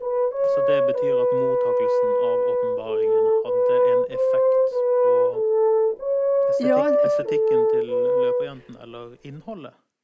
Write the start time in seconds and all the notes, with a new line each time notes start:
0.00 B4
0.31 C#5
0.94 B4
2.85 A4
3.44 B4
4.10 C5
4.71 B4
5.33 A4
5.99 C#5
6.61 D5
7.25 A4
7.87 B4